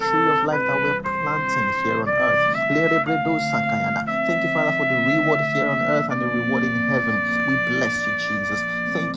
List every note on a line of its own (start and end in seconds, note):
0.00 0.49 A4
0.51 1.02 B4
1.04 2.05 C5
2.05 2.54 D5
2.54 3.05 E5
3.06 4.06 F5
4.06 6.10 E5
6.10 9.15 D5